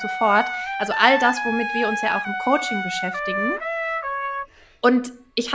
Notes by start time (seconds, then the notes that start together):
0.00 F#5
0.66 G5
0.90 A5
1.35 G#5
2.24 F#5
3.13 D5
3.60 E5
4.02 C#5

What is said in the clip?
so fort. Also all das, womit wir uns ja auch im Coaching beschäftigen. Und ich